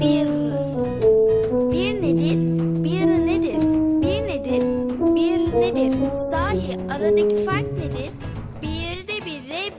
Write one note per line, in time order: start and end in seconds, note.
0.00 0.50 D4
0.50 0.74 C#4
0.74 0.99 B3
1.00 1.50 A3
1.50 2.00 B3
2.02 3.00 E3
3.00 3.50 E4
3.53 4.00 D#4
4.00 4.48 C#4
4.48 4.98 B3
5.00 5.50 E4
5.52 5.73 A#3
5.73 5.98 C4
5.99 6.49 C#4
6.49 6.99 F#3
6.99 7.49 G#3
7.51 8.01 C#3